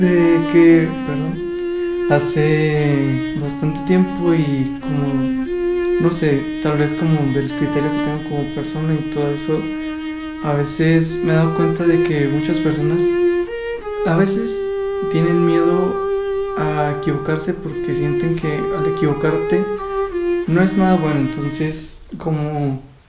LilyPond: \new Staff \with { instrumentName = "viola" } { \time 4/4 \tempo 4 = 88 d'4 c'4 f'2 | dis'4 cis'2 c'4 | f'4 dis'2 d'4 | dis'1~ |
dis'16 f'8 g'8 f'8 dis'4 f'4 ais'16~ | ais'16 gis'8 g'2.~ g'16~ | g'2 f'4 g'4 | gis'4 g'8 f'8 dis'2 | }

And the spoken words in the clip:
De que, perdón, hace bastante tiempo y como, no sé, tal vez como del criterio que tengo como persona y todo eso, a veces me he dado cuenta de que muchas personas a veces tienen miedo a equivocarse porque sienten que al equivocarte no es nada bueno. Entonces, como